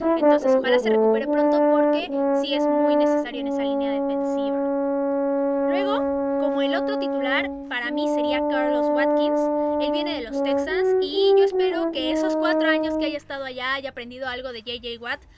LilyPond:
\new Staff \with { instrumentName = "horn" } { \time 4/4 \tempo 4 = 146 e'8 d'8 c'8 b8 a4 d'4~ | d'4 cis'4 d'2 | cis'1~ | cis'1~ |
cis'2. d'4~ | d'1~ | d'4 cis'4 fis'4 g'4 | fis'8 e'8 dis'2. | }